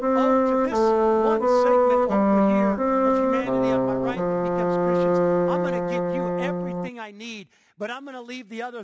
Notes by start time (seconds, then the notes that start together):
0.00 C4
0.70 A3
1.39 B3
2.08 G3
2.76 C4
3.44 C3
4.15 F3